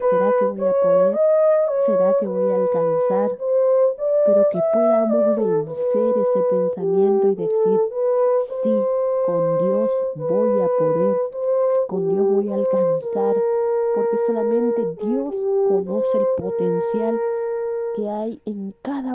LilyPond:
\new Staff \with { instrumentName = "horn" } { \time 4/4 \tempo 4 = 106 b'4 cis''4 dis''4 cis''4 | b'2 c''4 d''4 | e''4 d''8 a'8 b'2 | g'4 a'4 b'4 c''4~ |
c''2 b'2 | c''4 g'4 c''4 ais'4~ | ais'2~ ais'8 gis'8 g'4 | c''4 ais'2. | }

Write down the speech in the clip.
¿será que voy a poder? ¿Será que voy a alcanzar? Pero que podamos vencer ese pensamiento y decir, sí, con Dios voy a poder, con Dios voy a alcanzar, porque solamente Dios conoce el potencial que hay en cada